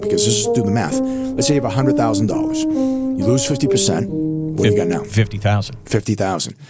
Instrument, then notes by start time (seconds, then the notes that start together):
tuba
0.00 G#3
0.43 A#3
0.90 C4
1.37 C#4
1.80 D4
2.30 D#4
2.74 C4
3.20 C#4
3.64 G3
4.08 D#3
4.58 G#3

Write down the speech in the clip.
because let's just do the math. Let's say you have $100,000. You lose 50%. What do you got now? 50,000. 50,000.